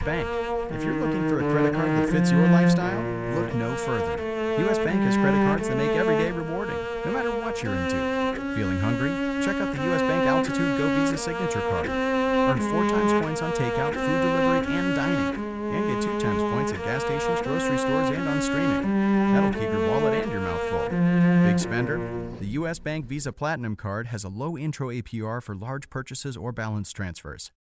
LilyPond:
\new Staff \with { instrumentName = "cello" } { \time 4/4 \tempo 4 = 86 ais4 dis4 d8 dis8 f4 | ais,4 ais4 a4 g4 | a4 ais2 c'4 | cis'2 c'4 cis'4 |
ais4 c'4 gis4 ais4 | c'4 cis'4 gis2 | ais4 c'4 cis'4 g4 | a4 ais4 f4 ais,4 | }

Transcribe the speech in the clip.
Bank. If you're looking for a credit card that fits your lifestyle, look no further. U.S. Bank has credit cards that make every day rewarding, no matter what you're into. Feeling hungry? check out the U.S. Bank Altitude Go Visa Signature Card. Earn four times points on takeout, food delivery, and dining. And get two times points at gas stations, grocery stores, and on streaming. That'll keep your wallet and your mouth full. Big spender? The U.S. Bank Visa Platinum Card has a low intro APR for large purchases or balance transfers.